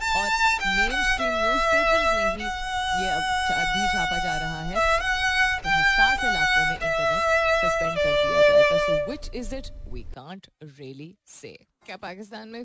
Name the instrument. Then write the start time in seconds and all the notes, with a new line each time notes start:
violin
0.00 A5
0.59 G5
0.90 F#5
1.18 E5
2.39 F#5
4.74 E5
5.00 F#5
5.64 G5
6.17 F#5
6.80 E5
7.95 D5